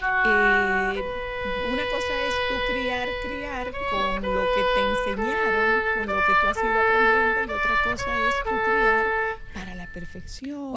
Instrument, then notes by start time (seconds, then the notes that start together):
oboe
0.00 F#4
0.95 B4
3.72 C#5
4.23 B4
5.16 A4
6.07 D5
6.55 A4
7.47 D5
7.98 C#5
8.45 A4